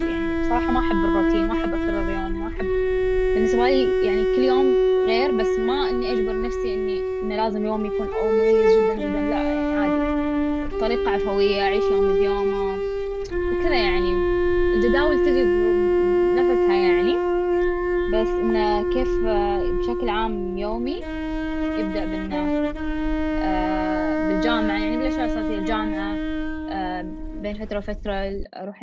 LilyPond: \new Staff \with { instrumentName = "viola" } { \time 4/4 \tempo 4 = 70 e'2. fis'4~ | fis'1~ | fis'4 g'8 a'4 d'4.~ | d'8 g'2. f'8~ |
f'1~ | f'1~ | f'8 dis'4. d'8 dis'4.~ | dis'1 | }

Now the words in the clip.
يعني صراحة ما أحب الروتين ما أحب أكرر يومي ما أحب. بالنسبة لي يعني كل يوم غير بس ما إني أجبر نفسي إني إنه لازم يومي يكون أو مميز جدا جدا. لا يعني عادي. بطريقة عفوية أعيش يومي بيومه وكذا يعني. الجداول تجي بنفسها يعني. بس إنه كيف آه، بشكل عام يومي يبدأ بإنه آه بالجامعة يعني بالأشياء الأساسية الجامعة آه، بين فترة وفترة أروح